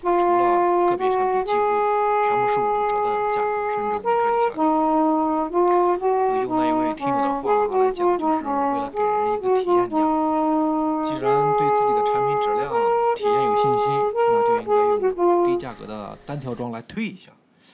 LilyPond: \new Staff \with { instrumentName = "saxophone" } { \time 4/4 \tempo 4 = 123 f'2 fis'4 gis'4~ | gis'1~ | gis'16 ais'4 dis'2 f'8.~ | f'16 fis'4 dis'4 cis'4 gis'8 fis'16~ |
fis'16 f'8 dis'8 cis'4 gis'4 fis'8 f'16~ | f'16 dis'2~ dis'8. gis'4~ | gis'2 ais'4 gis'4~ | gis'4 ais'4 gis'8. fis'16 f'4 | }